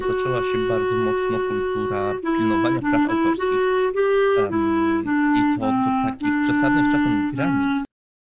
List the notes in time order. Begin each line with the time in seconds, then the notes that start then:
0.00 F#4
2.23 E4
2.81 D4
3.07 E4
3.37 F#4
3.93 G4
4.49 E4
5.03 D4
5.58 C4
6.21 D4
7.33 C#4